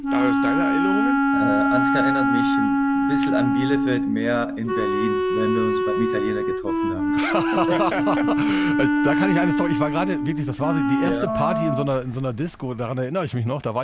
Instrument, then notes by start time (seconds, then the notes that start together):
clarinet
0.00 C#4
4.65 F#4
6.63 E4
6.94 D4
7.26 E4
7.91 D4
10.57 C#4
11.21 A3